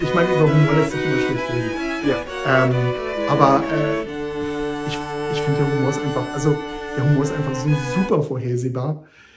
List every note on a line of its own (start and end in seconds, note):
0.00 0.47 B3
0.00 0.45 F#4
0.00 0.64 B4
0.00 0.44 D#5
0.45 0.90 C#4
0.45 0.90 E4
0.45 0.90 E5
0.64 0.87 A#4
0.88 1.34 D#4
0.88 1.33 F#4
0.88 1.78 B4
0.88 1.35 F#5
1.33 2.23 E4
1.33 1.57 E4
1.33 2.26 G#5
1.57 1.76 D#4
1.76 1.99 C#4
1.76 2.01 E5
2.02 2.27 B3
2.02 2.24 D5
2.25 2.71 A#3
2.25 3.15 F#4
2.25 2.70 C#5
2.25 2.47 F#5
2.47 2.69 E5
2.71 2.94 B3
2.71 3.61 B4
2.71 3.60 D5
2.96 3.16 A3
3.15 3.61 G#3
3.15 4.05 E4
3.60 4.05 A3
3.60 7.67 A4
3.60 4.05 C#5
4.05 6.76 D3
4.05 8.10 D4
4.05 7.66 F#5
6.76 7.21 D4
7.22 7.68 C4
7.66 8.10 B3
7.66 8.10 B4
7.66 8.10 G#5